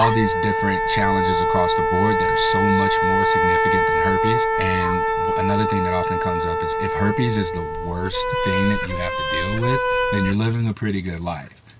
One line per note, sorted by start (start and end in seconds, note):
0.00 8.12 A4
8.12 8.87 B4
8.89 9.61 C5
9.61 10.34 B4